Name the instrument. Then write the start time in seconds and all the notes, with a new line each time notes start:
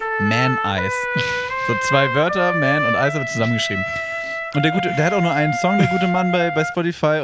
trumpet
0.00 A4
0.76 B4
1.49 C5
2.28 D5
3.03 E5
4.53 F5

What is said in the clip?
Man Eyes. So zwei Wörter, Man und Eyes, aber zusammengeschrieben. Und der gute, der hat auch nur einen Song, der gute Mann bei, bei Spotify.